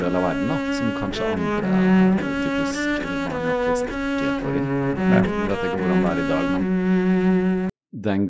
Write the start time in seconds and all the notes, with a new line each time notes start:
0.00 C#4
1.14 A3
1.37 G#3
1.62 F#3
2.21 C#4
2.74 D4
3.03 C#4
3.31 B3
3.90 C#4
4.42 C#3
4.96 F#3
5.26 G#3
5.50 A#3
5.79 F#3
6.07 C#4
6.60 F#3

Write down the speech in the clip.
del av verden, da, som kanskje andre typisk barn i oppvekst ikke får inn. Uh, ja. Nå vet jeg ikke hvordan det er i dag, men den